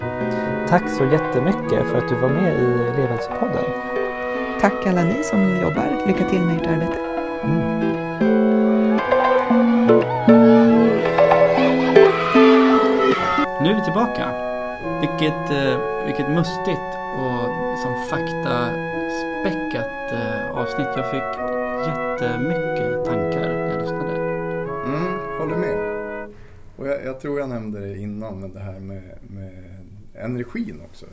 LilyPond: <<
  \new Staff \with { instrumentName = "trumpet" } { \time 4/4 \tempo 4 = 73 b'2 cis''2 | dis''2 e''4 fis''4 | gis''2 fis''2~ | fis''4 e''2. |
a''4 gis''2. | a''2 gis''2~ | gis''4 fis''8 e''8 dis''8 e''8 fis''4 | e''4 b'4 cis''4 b'4 | }
  \new Staff \with { instrumentName = "horn" } { \time 4/4 fis'4 b'2 ais'4 | b'2 ais'4 b'4~ | b'2 cis''4 b'4~ | b'8 a'8 gis'2 a'8 b'8 |
cis''4 dis''4 cis''2~ | cis''4 b'2. | cis''2 b'4. fis'8 | gis'1 | }
  \new Staff \with { instrumentName = "trombone" } { \time 4/4 dis'4 fis'4 gis'4 fis'4~ | fis'2 e'4 fis'4 | e'2.~ e'8 cis'8 | dis'4 b2 cis'4 |
fis'2 f'4 fis'4~ | fis'2 e'2~ | e'4 fis'2 b4~ | b2 e'4 dis'4 | }
  \new Staff \with { instrumentName = "tuba" } { \time 4/4 b,8 cis8 dis4 e4 fis4 | b2 cis'4 dis'4 | e'4 e4 a4 b4 | b,4 e2 a8 gis8 |
fis4 b4 e4 a4 | fis4 b4 e4 e'8 dis'8 | cis'8 b8 ais4 b4 dis4 | e2 cis4 gis4 | }
>>